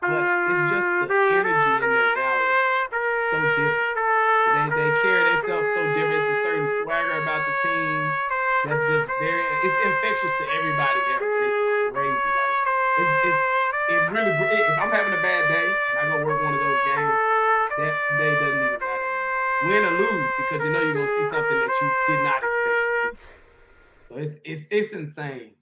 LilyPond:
\new Staff \with { instrumentName = "trumpet" } { \time 4/4 \tempo 4 = 83 f'4. g'8 a'8 ais'8 c''4 | ais'4. a'4 ais'4 gis'8~ | gis'4. cis''2 c''8 | ais'8 c''2 cis''4 gis'8~ |
gis'8 cis''4 c''4. d''8 e''8~ | e''8 d''2 cis''4 a'8~ | a'8 d''4. c''2~ | c''8 ais'8 gis'8 ais'8 c''4 ais'4 | }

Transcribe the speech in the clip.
But it's just the energy in there now is so different. They they carry themselves so different. It's a certain swagger about the team that's just very it's infectious to everybody there, and it's crazy. Like it's it's it really if I'm having a bad day and I go work one of those games, that day doesn't even matter anymore. Win or lose, because you know you're gonna see something that you did not expect to see. So it's it's it's insane.